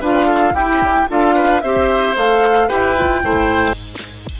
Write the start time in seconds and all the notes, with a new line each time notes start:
0.00 D4 F4 B4 F5
0.26 A4
0.53 E4 G4 G5
1.08 D4 F4 A4 F5
1.34 B4
1.60 C4 G4 C5 E5
2.15 A3 A4 F5
2.67 E4 G4 B4 G5
2.96 F4
3.22 A3 E4 C5